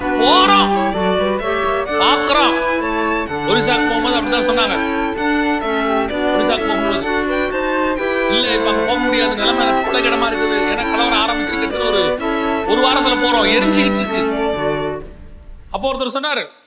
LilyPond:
<<
  \new Staff \with { instrumentName = "violin" } { \time 4/4 \tempo 4 = 128 b'4. cis''8 d''4 e''4 | fis''4 gis''4 a''4 fis''4~ | fis''4 g''2 fis''4 | e''4 d''4 e''4 fis''8 g''8 |
a''4 g''4 fis''2 | e''2 fis''4 g''4 | fis''4 d''4 e''4 fis''4~ | fis''4 e''4. d''4. | }
  \new Staff \with { instrumentName = "flute" } { \time 4/4 fis'4 g'4 a'8 b'8 cis''4 | d''8 cis''8 b'4 cis''4 a'4~ | a'4 b'4 a'2~ | a'8 g'8 fis'4 e'4 a'8 b'8 |
c''4 b'4 c''4 b'8 a'8 | g'4 a'2.~ | a'4 b'4 a'2 | b'2 a'2 | }
  \new Staff \with { instrumentName = "clarinet" } { \time 4/4 d'4. e'8 fis'4 g'4 | a'4 e'2 d'4~ | d'2 e'4 d'4 | cis'4 d'4 a'8 g'8 fis'4~ |
fis'4 g'4 e'4 d'4 | e'4 g'4 fis'4 e'4 | d'8 e'8 fis'4 e'4 d'4~ | d'2 cis'4 fis'4 | }
  \new Staff \with { instrumentName = "cello" } { \time 4/4 b8 a8 g4 fis8 g8 a8 ais8 | d'4 e'4 a4 d4 | d'8 cis'8 b4 cis'4 d'4 | a4 b4 cis'4 d'4 |
dis'4 e'4 a4 b4 | c'4 cis'4 d'4 cis'4 | d'8 cis'8 b4 cis'4 d'8 cis'8 | b8 a8 g4 a4 d4 | }
>>